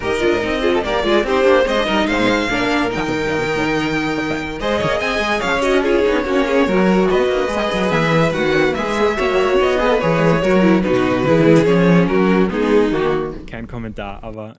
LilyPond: <<
  \new Staff \with { instrumentName = "violin" } { \time 4/4 \tempo 4 = 144 dis''2 d''4 c''4 | dis''4 f''2 g''4~ | g''2. dis''4 | gis''4 f''8 dis''8 cis''2~ |
cis''4 dis''2 e''4 | fis''4 e''2 dis''4 | cis''2 b'2 | cis''4 ais'4 gis'4 fis'4 | }
  \new Staff \with { instrumentName = "violin" } { \time 4/4 ais'4. gis'16 a'16 ais'8 gis'8 g'4 | c''8 ais'8 c''4 ais'2~ | ais'2. c''8 cis''8 | dis''4 cis''4 gis'4 fis'8 gis'8 |
ais'4 b'2.~ | b'2 cis''4. b'8~ | b'4 ais'4 fis'4 gis'4~ | gis'4 fis'4 dis'2 | }
  \new Staff \with { instrumentName = "viola" } { \time 4/4 g'8 f'8 dis'8 f'8 g'8 f'8 dis'8 d'8 | c'16 d'16 dis'4. d'4 dis'4~ | dis'2. gis'4~ | gis'4. fis'8 f'8 dis'8 cis'4 |
fis'2 gis'2 | fis'4 gis'4 fis'4. gis'16 a'16 | gis'4 fis'8 e'8 dis'4 e'4 | cis'2 b4 ais4 | }
  \new Staff \with { instrumentName = "cello" } { \time 4/4 dis'8 d'8 c'4 ais8 gis8 c'8 ais8 | gis8 g8 gis4 ais4 dis4~ | dis2. gis8 ais8 | c'8 gis8 cis'4. b8 ais4 |
fis4 b8 ais8 gis8 fis8 e4 | dis4 gis4 ais4 b4 | e4 fis4 b,4 e4 | f4 fis4 gis4 dis4 | }
>>